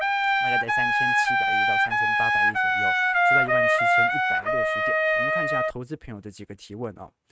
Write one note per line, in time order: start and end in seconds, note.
0.00 0.63 G5
0.67 1.25 G#5
1.25 1.88 G5
1.89 2.52 G#5
2.54 3.14 F#5
3.14 3.45 F5
3.47 3.78 D#5
3.78 4.09 F5
4.09 4.40 F#5
4.45 5.70 D#5